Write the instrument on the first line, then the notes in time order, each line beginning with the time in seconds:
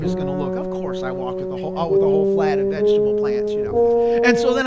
tuba
0.03 F#3
1.86 G3
2.74 G#3
3.72 A#3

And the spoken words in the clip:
just going to look. Of course, I walk with a whole, oh, with a whole flat of vegetable plants, you know. And so then